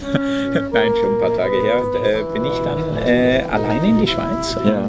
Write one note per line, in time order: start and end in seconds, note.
0.00 0.70 C#4
0.70 1.41 A#3
1.41 2.11 B3
2.12 3.52 E3
3.52 4.05 D#4
4.05 4.76 E4